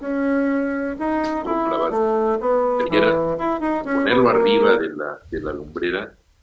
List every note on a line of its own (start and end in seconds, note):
0.00 0.96 C#4
0.98 1.45 D#4
1.45 1.90 E4
1.90 2.38 A3
2.40 2.88 B3
2.89 3.37 E3
3.38 3.60 E4
3.60 3.84 D#4
3.84 4.08 C#4
4.08 4.31 B3
4.31 4.79 A#3